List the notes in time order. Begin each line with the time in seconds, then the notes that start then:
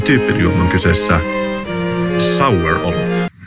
0.00 G#2 C4 D#4 G#4
0.41 C#4 A#4
0.80 G#3 D#4 G#4 C5
1.22 G3 C5
1.64 F3 F4 A#4 D5
2.08 G#4
2.46 D#3 A#3 G4 D#5
2.87 F3 G#4
3.09 F5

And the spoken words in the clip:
tyyppinen juoman kyseessä. Sour-olut.